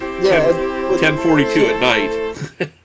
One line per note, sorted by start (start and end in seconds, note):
0.00 1.14 C4
0.00 2.32 E4
0.00 1.15 G4
0.00 2.33 C5
1.16 2.35 A3
1.16 2.33 A4